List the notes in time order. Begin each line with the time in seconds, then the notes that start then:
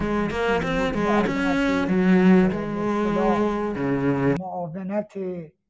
0.00 G#3
0.30 A#3
0.62 C4
0.93 G#3
1.26 C#4
1.88 F#3
2.51 G#3
3.75 C#3